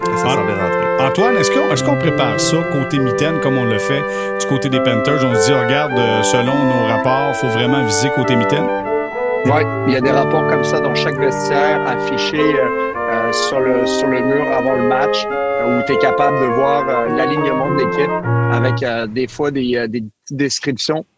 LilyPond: <<
  \new Staff \with { instrumentName = "trumpet" } { \time 4/4 \tempo 4 = 102 c''2 d''4 e''4~ | e''4 d''2. | e''4 fis''4 g''4 a''4 | g''4 fis''4 e''8 fis''16 g''16 e''4~ |
e''4 d''2 ais'4~ | ais'4 c''4 d''4 dis''4~ | dis''2 f''4. dis''8 | cis''8 c''8 cis''4 c''4 ais'4 | }
  \new Staff \with { instrumentName = "horn" } { \time 4/4 a'4 c''4 b'4 c''4~ | c''4 b'2. | c''2 b'4 c''4 | ais'8 a'4. b'4 a'4~ |
a'8 g'8 fis'2 g'4~ | g'4 gis'8 c''8 ais'8 gis'8 g'4 | gis'8 ais'8 c''4 cis''4 c''4 | ais'2 a'4 f'4 | }
  \new Staff \with { instrumentName = "trombone" } { \time 4/4 f'8 g'8 a'4 g'2~ | g'1~ | g'4 a'4 d'4 e'4~ | e'4 d'2~ d'8 b8 |
cis'4 a2 d'4~ | d'4 c'4 f'4 dis'4~ | dis'4 gis'2 f'4~ | f'4 fis'8 dis'8 c'8 cis'16 dis'16 cis'4 | }
  \new Staff \with { instrumentName = "tuba" } { \time 4/4 f2 g4 c8 d8 | e8 f8 g2. | c'4 a4 g4 c'4 | cis'4 d'4 g4 a4 |
a,4 d2 g4~ | g4 a4 ais4 c'4~ | c'4 gis4 cis'4 a4 | ais4 dis4 f4 ais,4 | }
>>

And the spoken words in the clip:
Ça, ça semblait rentrer. Antoine, est-ce qu'on est-ce qu'on prépare ça côté mitaine comme on le fait du côté des Panthers? On se dit, regarde, euh, selon nos rapports, faut vraiment viser côté mitaine? Oui, il y a des rapports comme ça dans chaque vestiaire affichés euh, euh, sur le sur le mur avant le match euh, où tu es capable de voir euh, l'alignement de l'équipe avec des fois des, des descriptions.